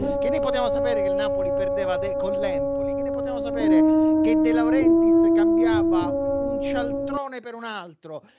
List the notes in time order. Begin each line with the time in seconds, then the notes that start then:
0.00 C#4
3.58 D#4
4.81 E4
6.01 C#4